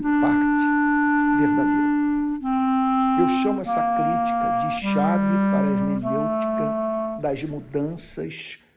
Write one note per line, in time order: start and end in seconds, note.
0.00 2.40 D4
2.41 3.61 C4
3.64 4.80 A#3
4.80 6.00 G3
6.01 7.21 A3